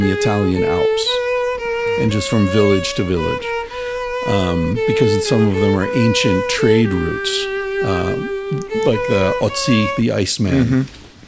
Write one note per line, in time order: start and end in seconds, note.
0.00 0.52 G#4
0.54 1.05 A4
1.05 1.58 B4
1.58 2.08 A#4
2.08 3.13 C#5
3.15 3.40 B4
3.40 3.67 A#4
3.69 4.74 B4
4.74 5.24 A4
5.24 5.50 G#4
5.53 5.79 A4
5.79 6.57 B4
6.57 6.83 A4
6.83 8.68 G4
8.69 8.91 A4
8.91 9.43 B4
9.48 10.01 C#5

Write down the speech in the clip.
the Italian Alps, and just from village to village, um, because some of them are ancient trade routes, um, like the Otzi, the Iceman.